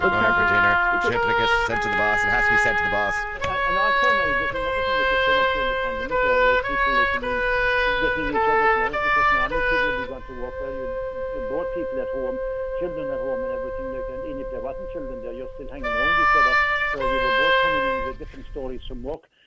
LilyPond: \new Staff \with { instrumentName = "oboe" } { \time 4/4 \tempo 4 = 106 f'2 ais'4 gis'4~ | gis'2 cis''2 | c''2~ c''8. b'4 cis''16~ | cis''8. b'2 a'4 d''16~ |
d''8. b'4 c''2~ c''16~ | c''1~ | c''1 | d''2 c''2 | }